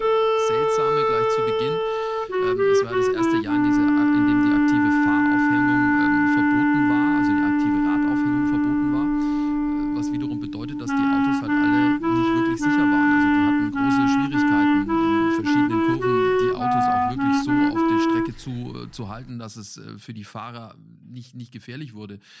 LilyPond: \new Staff \with { instrumentName = "clarinet" } { \time 4/4 \tempo 4 = 105 a'1 | fis'8 g'8 fis'8 e'8 d'2~ | d'1~ | d'1~ |
d'2. cis'4 | d'4 e'4 d'2 | cis'4 d'4 e'4 d'8 e'8 | fis'4 b4 cis'8 d'8 e'4 | }